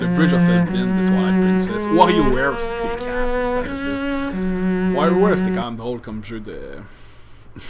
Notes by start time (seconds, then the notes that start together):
0.00 F3
0.68 F#3
1.68 G#3
2.33 A#3
2.98 B3
3.66 C#4
4.32 F#3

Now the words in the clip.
Le Bridge of Elden de Twilight Princess. WarioWare, c'est que c'est cave ce stage-là. WarioWare, c'était quand même drôle comme jeu de.